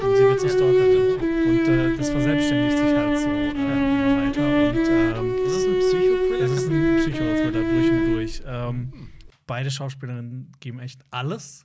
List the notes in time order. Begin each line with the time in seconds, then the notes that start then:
0.00 G4
0.37 F#4
1.20 E4
1.98 D4
3.55 C#4
4.35 D4
4.73 E4
5.16 F#4
6.70 E4
7.13 D#4
7.51 E4